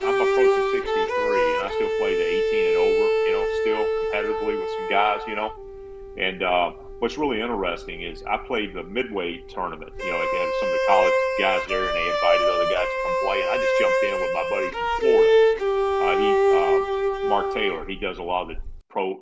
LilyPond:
\new Staff \with { instrumentName = "violin" } { \time 4/4 \tempo 4 = 108 g'4. a'8 b'4 a'4~ | a'1~ | a'2 g'2~ | g'1~ |
g'2 c''2~ | c''4 d''2 c''4~ | c''2~ c''8 ais'8 a'4 | g'1 | }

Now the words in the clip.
I'm approaching 63, and I still play the 18 and over. You know, still competitively with some guys. You know, and uh, what's really interesting is I played the midway tournament. You know, like they had some of the college guys there, and they invited other guys to come play, and I just jumped in with my buddy from Florida. Uh, he, uh, Mark Taylor, he does a lot of the pro,